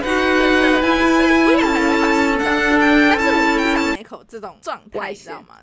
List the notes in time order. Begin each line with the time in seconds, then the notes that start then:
0.00 D#4 F#4 B4 F#5
0.80 E4 G#5
1.57 C#4 A4 A5
2.36 D4 F#5
2.80 G5
3.15 C#4 E4 A5
3.58 G5
3.75 A5